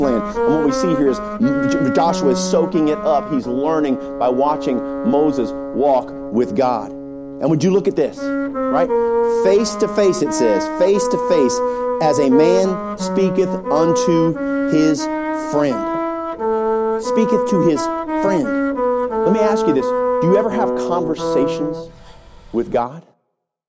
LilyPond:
\new Staff \with { instrumentName = "bassoon" } { \time 4/4 \tempo 4 = 88 gis8 ais8 c'8 gis8 cis'4 fis4 | gis4 cis2.~ | cis1 | cis'8 c'8 ais4 gis4 dis'4 |
b2 ais8 gis8 fis4 | b4 cis'4 dis'4 e'4 | a4 b4 e'8 dis'8 cis'8 b8 | a4 b4 b,4 e4 | }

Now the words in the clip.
land. And what we see here is Joshua is soaking it up. He's learning by watching Moses walk with God. And would you look at this, right? Face to face, it says, face to face, as a man speaketh unto his friend. Speaketh to his friend. Let me ask you this do you ever have conversations with God?